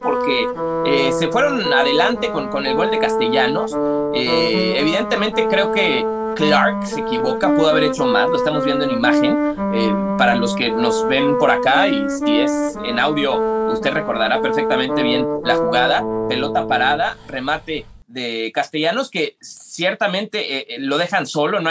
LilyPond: \new Staff \with { instrumentName = "bassoon" } { \time 4/4 \tempo 4 = 113 b4 e2 b4 | gis4 a2 d4 | e8 fis8 gis4 a2 | g4 a4 d'8 c'8 b4 |
c'4 d'4 g2 | a4 b4 cis'4 d'4 | gis4 a4 gis4 a4 | d4 e4 a,2 | }